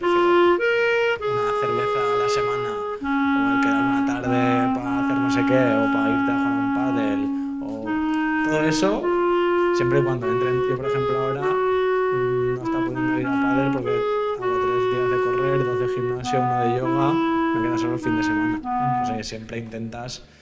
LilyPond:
\new Staff \with { instrumentName = "clarinet" } { \time 4/4 \tempo 4 = 100 f'4 ais'4 gis'2~ | gis'4 cis'2 c'4 | cis'1~ | cis'4 dis'2 f'4~ |
f'4 fis'4 gis'4 fis'4~ | fis'4 e'8 dis'8 cis'4 gis'4 | fis'2. b4 | e'2 dis'4 b4 | }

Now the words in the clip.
refiero. Una cerveza a la semana o el quedar una tarde para hacer no sé qué o para irte a jugar a un pádel o todo eso siempre y cuando entren yo por ejemplo ahora mm, no está pudiendo ir a pádel porque hago tres días de correr dos de gimnasio uno de yoga me queda solo el fin de semana mm. pues oye, siempre intentas